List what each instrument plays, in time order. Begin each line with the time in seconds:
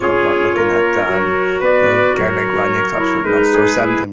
0.00 tuba C#4, clarinet F4, trumpet G#4 C#5
0.54 tuba A#3, trumpet A#4
1.06 tuba F#3, clarinet F#4
1.60 tuba B3, trumpet B4 D5
2.14 tuba F#3, trumpet A#4 C#5
2.96 clarinet E4
3.22 tuba G#3, clarinet D#4, trumpet B4
3.53 trumpet G#4
3.80 clarinet E4